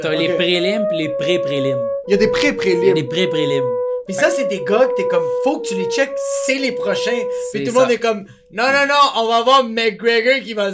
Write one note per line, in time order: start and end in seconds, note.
0.00 0.50 C#5
0.51 1.02 D#5
1.02 2.03 C#5
2.04 2.53 B4
2.53 3.03 A#4
3.03 4.04 B4
4.06 4.55 C#5
4.55 5.56 B4
5.56 6.05 A#4
6.05 6.55 C#5
6.56 7.57 B4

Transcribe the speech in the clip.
T'as les Ok. prélims puis les pré-prélims. Il y a des Il y a pré-prélims. des pré-prélims. Puis ça, c'est des gars que t'es comme, faut que tu les checkes, c'est les prochains. Puis tout le monde est comme, non, non, non, on va voir McGregor qui va